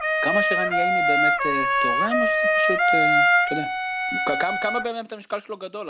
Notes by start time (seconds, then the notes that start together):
0.00 D#5
0.70 F5
1.38 C#5
2.10 D#5
2.78 F5
3.46 F#5